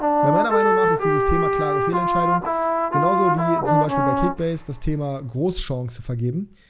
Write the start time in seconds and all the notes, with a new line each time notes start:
0.00 D4
0.50 A4
0.99 G4
1.92 F4
2.45 E4
2.91 F4
3.37 E4
3.64 D4
3.87 C#4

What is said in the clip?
Bei meiner Meinung nach ist dieses Thema klare Fehlentscheidung genauso wie zum Beispiel bei Kickbase das Thema Großchance vergeben.